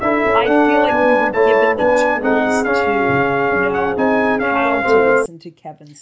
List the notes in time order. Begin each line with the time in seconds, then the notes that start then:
0.00 D4 E4 A4 E5
0.25 C#4
0.44 D4 F#5
0.87 B3 B4 G#5
1.32 A3 E4 C#5 A5
1.75 B3 D4 B4 G#5
2.21 C4 D#4 A4 F#5
2.42 G#4
2.64 C#4 F5
3.09 C#3
3.49 C#4
3.73 F#5
3.96 C4 D#4 G#5
4.39 C#4 F5
4.61 A#4
4.81 A3 C4 C5